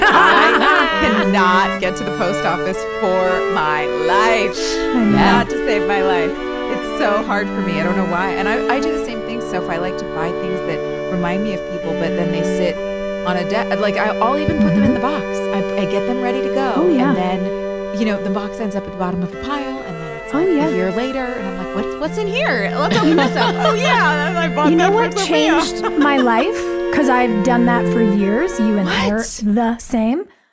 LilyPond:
<<
  \new Staff \with { instrumentName = "violin" } { \time 4/4 \tempo 4 = 66 d''4. e''8 fis''4 e''4 | d''4 e''4 a'4 d''4 | e''2 d''2~ | d''1~ |
d''1~ | d''4~ d''16 e''2~ e''8.~ | e''16 f''2.~ f''8.~ | f''4 cis''4 c''4 cis''4 | }
  \new Staff \with { instrumentName = "violin" } { \time 4/4 a'4 b'8 cis''8 d''4 cis''4 | b'4 a'8 g'8 fis'2 | b'4 a'4 fis'2~ | fis'4 a'4 b'2~ |
b'1~ | b'4~ b'16 c''2~ c''8.~ | c''1~ | c''4. ais'4 a'8 ais'4 | }
  \new Staff \with { instrumentName = "viola" } { \time 4/4 fis'4 g'4 a'4. g'8 | fis'4 e'4 d'2~ | d'4 cis'4 a2~ | a4 d'4 g'2~ |
g'1~ | g'2~ g'16 a'4 ais'8 g'16~ | g'16 a'2.~ a'8. | f'1 | }
  \new Staff \with { instrumentName = "cello" } { \time 4/4 d'4 g4 d4 a4 | b4 cis'4 d'8 cis'8 b8 a8 | g4 a4 d2~ | d4 fis4 g2~ |
g1~ | g4~ g16 c'8 ais8 a4 c'8.~ | c'16 f2.~ f8. | a4 ais4 f4 ais4 | }
>>